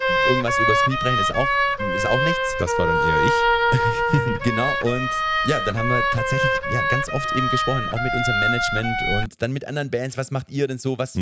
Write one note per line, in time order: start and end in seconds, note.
0.00 0.43 C5
0.46 0.90 C#5
0.90 1.33 D#5
1.33 1.77 C#5
1.78 2.66 C5
2.66 4.40 A#4
4.40 4.84 C#5
4.85 5.73 D#5
5.76 6.16 C#5
6.16 6.60 C5
6.62 7.06 C#5
7.07 7.95 D#5
7.95 8.82 F5
8.82 9.26 F#5